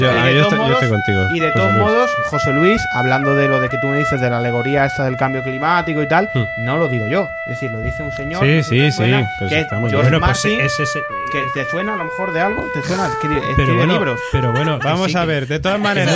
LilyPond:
\new Staff \with { instrumentName = "trumpet" } { \time 4/4 \tempo 4 = 130 d''4. e''8 fis''4 e''4 | d''4 e''4 fis''4 d''4 | e''4 fis''2 e''4~ | e''1~ |
e''2. fis''4~ | fis''4 e''4 d''2 | cis''4 d''8 cis''8 b'2 | a'4 cis''4 b'4 a'4 | }